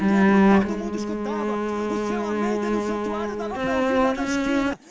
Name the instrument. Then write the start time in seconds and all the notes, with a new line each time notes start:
cello
0.00 G3
0.63 G#3
3.55 C4
4.15 C#4